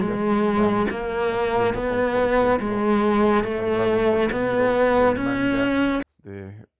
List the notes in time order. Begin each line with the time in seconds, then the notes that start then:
0.00 G#3
0.90 A#3
1.73 B3
2.59 G#3
3.44 A3
4.31 B3
5.16 C#4